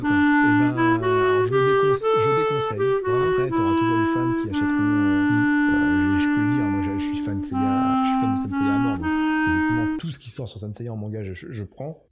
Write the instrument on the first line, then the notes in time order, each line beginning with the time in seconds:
clarinet
0.02 D4
0.74 E4
0.99 F#4
1.48 G4
2.00 A4
2.76 G4
3.01 F#4
3.48 E4
4.49 D4
7.49 C4
8.48 C#4
8.99 D#4